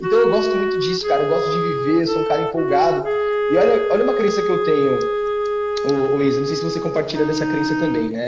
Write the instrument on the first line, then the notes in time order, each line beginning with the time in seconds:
clarinet
0.00 F#4
1.00 G#4
2.03 A4
2.53 F#4
3.01 G#4
7.11 D#4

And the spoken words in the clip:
Então eu gosto muito disso, cara. Eu gosto de viver, sou um cara empolgado. E olha, olha uma crença que eu tenho, ô, ô Isa, não sei se você compartilha dessa crença também, né?